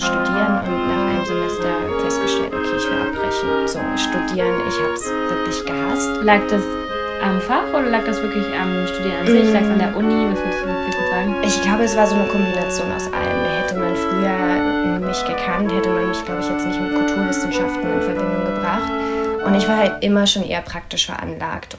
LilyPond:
<<
  \new Staff \with { instrumentName = "oboe" } { \time 4/4 \tempo 4 = 96 f'4 c''2 cis''4 | c''4 ais'4 gis'4 cis''4 | dis''4 f''4 dis''2 | f''1 |
fis''8 gis''8 a''4 gis''4 a''4~ | a''4 g''4 e''4 fis''4 | e''8 d''8 cis''4 fis''2~ | fis''4 e''2 fis''4 | }
  \new Staff \with { instrumentName = "clarinet" } { \time 4/4 c'4 f'4 gis'4. g'8 | gis'4 g'4 dis'4 ais'4 | gis'2. c''4 | cis''1 |
a'8 b'8 cis''2.~ | cis''4 d''4 a'2 | b'4 a'2. | b'2 a'2 | }
  \new Staff \with { instrumentName = "clarinet" } { \time 4/4 gis8 ais8 c'4 f'8 dis'8 cis'4 | dis'4. cis'8 c'4 f'4 | dis'4 cis'4 dis'4 gis'4~ | gis'1 |
fis'2 f'4 fis'4~ | fis'2 e'4 d'4 | b4 e'4 d'2~ | d'2 cis'4 a4 | }
  \new Staff \with { instrumentName = "bassoon" } { \time 4/4 f8 g8 gis8 g8 gis8 f8 ais4 | c'8 cis'8 dis'8 dis8 gis4 ais4 | c'4 cis'4 c'4 gis4 | cis'1 |
d'4 cis'8 b8 cis'4 a4 | fis4 b4 cis'4 d'4 | gis4 a4 d4 d'8 cis'8 | b8 a8 g4 a4 d4 | }
>>